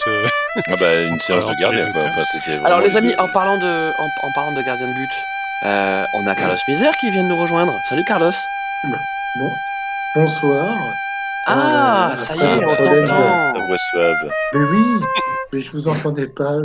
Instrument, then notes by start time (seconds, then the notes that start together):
trumpet
0.00 D5
0.48 E5
1.46 F#5
1.93 G5
2.40 F#5
3.38 G5
12.37 F5
12.59 D#5
13.07 F5
13.57 F#5
14.01 F5
14.29 D#5
14.53 C#5
15.01 C5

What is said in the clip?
Euh, ah bah, une séance de gardien, quoi. Enfin, Alors, les amis, en parlant de, en, parlant de gardien de but, euh, on a Carlos Misère qui vient de nous rejoindre. Salut, Carlos. Bon, bonsoir. Ah, euh, ça y est, on t'entend. La voix suave. Mais oui, mais je vous entendais pas.